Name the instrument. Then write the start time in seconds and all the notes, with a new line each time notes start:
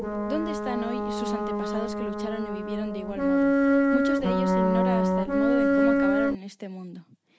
bassoon
0.00 G#3
3.15 C#4
4.23 F#3
5.26 C#4